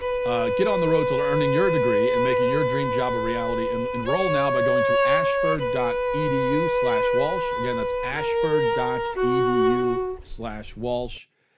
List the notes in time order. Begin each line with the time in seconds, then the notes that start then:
0.00 B4
4.05 C#5
5.58 B4
8.14 A#4
9.15 F#4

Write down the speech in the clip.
uh, get on the road to earning your degree and making your dream job a reality. En- enroll now by going to ashford.edu slash Walsh. Again, that's ashford.edu slash Walsh.